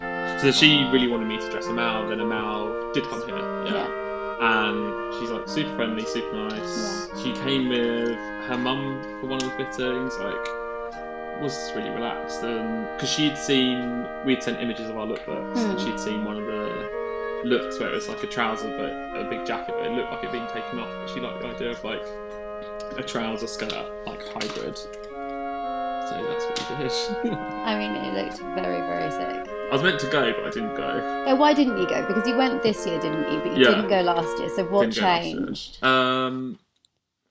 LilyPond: <<
  \new Staff \with { instrumentName = "flute" } { \time 4/4 \tempo 4 = 55 f''4 c''4 d''4 dis''4 | d''4 dis''4. cis''8 c''4~ | c''4 d''4 dis''2~ | dis''1~ |
dis''4 f''2 dis''4~ | dis''2. f''4 | fis''2 f''4 dis''4 | f''4 cis''4 dis''4 cis''4 | }
  \new Staff \with { instrumentName = "oboe" } { \time 4/4 a'8 ais'8 c''8 a'8 ais'2~ | ais'2 gis'8 ais'8 gis'4~ | gis'8 g'8 f'4 g'2~ | g'2 ais'4 c''8 cis''8 |
dis''2 cis''2 | c''2. cis''4~ | cis''4 c''4 cis''4 c''4 | cis''4 f'4 c''4 ais'4 | }
  \new Staff \with { instrumentName = "clarinet" } { \time 4/4 c'4 f'2 g'4 | f'4 dis'8 g'8 f'8 dis'4.~ | dis'4 ais2.~ | ais2 dis'4 gis'4~ |
gis'4. f'8 ais'2 | gis'1 | ais'4 dis'4 f'8 fis'8 gis'4~ | gis'4 ais'4 f'2 | }
  \new Staff \with { instrumentName = "bassoon" } { \time 4/4 f8 g8 a8 f8 ais4 g8 gis8 | ais8 gis8 g8 dis8 f8 g8 gis4~ | gis4 ais4 dis2~ | dis2 g4 gis8 ais8 |
c'8 gis8 cis'8 c'8 ais8 gis8 fis4 | gis2. cis'8 c'8 | ais4 gis4 cis'4 gis4 | cis'4 c'8 ais8 a4 ais4 | }
>>